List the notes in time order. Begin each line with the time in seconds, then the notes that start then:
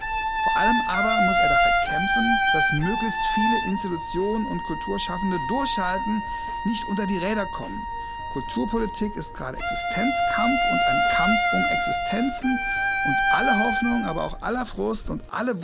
0.00 A5
0.93 F5
1.85 G5
2.81 A5
3.72 A#5
9.60 F5
12.41 G5